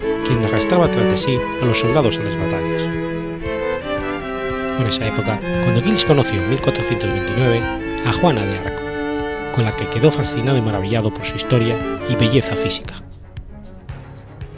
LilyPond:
<<
  \new Staff \with { instrumentName = "violin" } { \time 4/4 \tempo 4 = 150 a'8 b'8 cis''4 d''4 b'4 | cis''4 b'2.~ | b'8 c''4 d''8 e''16 f''16 e''4.~ | e''8 f''4 gis''4 g''4.~ |
g''8 gis''4 g''2 a''8~ | a''4 g''8 fis''2~ fis''8~ | fis''1 | e''2 d''4 e''4 | }
  \new Staff \with { instrumentName = "violin" } { \time 4/4 e'4 a'2 b'4~ | b'8 a'8 gis'2.~ | gis'8 a'4 g'2~ g'8~ | g'8 gis'8 ais'8 c''4 cis''4 c''8~ |
c''2 cis''8 c''8 ais'8 a'8~ | a'1~ | a'1~ | a'8 e'8 a'8 g'8 f'4 a'4 | }
  \new Staff \with { instrumentName = "viola" } { \time 4/4 cis'8 d'8 e'4 fis'4 e'4~ | e'1~ | e'4. d'4 c'4.~ | c'4. f'2 e'8~ |
e'8 f'2 e'4.~ | e'4. d'2~ d'8~ | d'1~ | d'4 cis'4 d'4 cis'4 | }
  \new Staff \with { instrumentName = "cello" } { \time 4/4 a4. gis8 fis4 gis4 | a4 e2.~ | e8 a8 b8 c'8 b8 c'4.~ | c'8 gis8 g8 f4 ais4 c'8 |
ais8 gis8 ais8 c'2 cis'8~ | cis'4. d'2 d8~ | d1 | a2 d4 a4 | }
>>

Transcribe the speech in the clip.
quien arrastraba tras de sí a los soldados a las batallas. Fue en esa época cuando Gilles conoció en 1429 a Juana de Arco, con la que quedó fascinado y maravillado por su historia y belleza física.